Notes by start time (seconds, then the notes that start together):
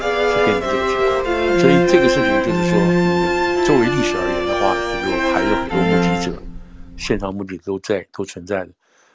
0.00 B3 G#4 D5 F5
0.61 C4 G4 C5 E5
0.95 A#3
1.24 A3 F4 F5
1.55 F3
1.86 C4 G5
2.17 E4
2.46 F3 F4 A5
3.25 F4
3.55 E4
3.82 D4 D5
4.17 C4
4.43 A#3 G5
5.06 C4 E4 C5
5.36 A#4
5.69 F3 C4 A4 F5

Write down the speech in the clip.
是变成这个情况的。所以这个事情就是说，嗯，作为历史而言的话，有还有很多目击者，现场目击都在都存在的，